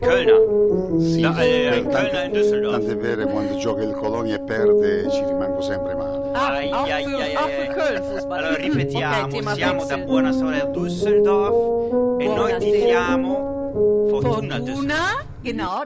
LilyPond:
\new Staff \with { instrumentName = "tuba" } { \time 4/4 \tempo 4 = 131 b8 a8 gis8 fis8 e4 b4 | cis'4 gis2 cis'4~ | cis'2 gis4 cis'4~ | cis'1~ |
cis'2. cis4~ | cis4 cis'4 c'4 cis'8 f8 | gis4 ais4 b4 ais8 gis8 | ais8 c'8 cis'4 gis4 cis4 | }